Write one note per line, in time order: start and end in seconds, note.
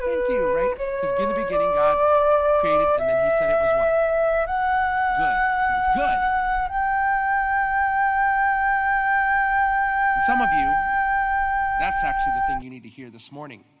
0.00 0.74 B4
0.77 1.51 C#5
1.51 2.98 D5
2.98 4.46 E5
4.46 6.68 F#5
6.68 12.61 G5